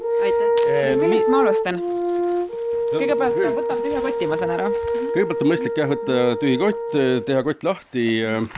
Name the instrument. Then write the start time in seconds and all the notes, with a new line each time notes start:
horn
0.00 A#4
0.83 A4
1.69 F4
2.49 A#4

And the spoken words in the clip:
aitäh eh,. millest mi... ma alustan? kõigepealt võtame tühja koti, ma saan aru. kõigepealt on mõistlik jah, võtta tühi kott, teha kott lahti ja,